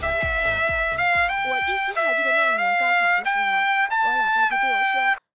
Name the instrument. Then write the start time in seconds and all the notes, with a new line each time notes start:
trumpet
0.02 E5
0.97 F5
1.28 G5
1.95 E5
2.57 F5
3.24 G5
3.90 A5
4.51 G5